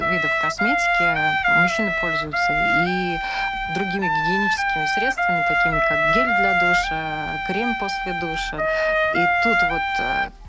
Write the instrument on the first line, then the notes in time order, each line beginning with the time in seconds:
trumpet
0.00 E5
0.57 F5
1.15 G5
1.44 F5
1.69 E5
2.32 F5
2.85 G5
4.01 A5
4.57 G5
5.16 F5
5.72 E5
6.26 F5
6.83 G5
8.57 D#5
9.14 F5
9.69 G5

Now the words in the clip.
видов косметики, мужчины пользуются и другими гигиеническими средствами, такими как гель для душа, крем после душа. И тут вот э,